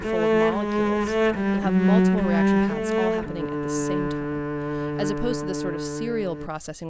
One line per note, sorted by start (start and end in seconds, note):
0.03 0.53 A3
0.53 1.07 G#3
1.07 1.34 A3
1.35 1.62 G3
1.64 2.18 F#3
2.19 2.69 G3
2.69 3.23 A3
3.25 6.46 D3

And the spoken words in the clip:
full of molecules, you'll have multiple reaction paths all happening at the same time, as opposed to the sort of serial processing